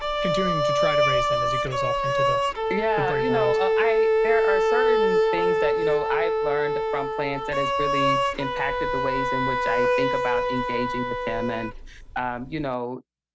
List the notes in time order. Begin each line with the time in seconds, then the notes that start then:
0.00 D5
1.71 C#5
2.55 A4
7.52 C#5
8.38 B4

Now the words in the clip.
continuing to try to raise him as he goes off into the yeah the you know uh, i there are certain things that you know i've learned from plants that has really impacted the ways in which i think about engaging with him. And um, you know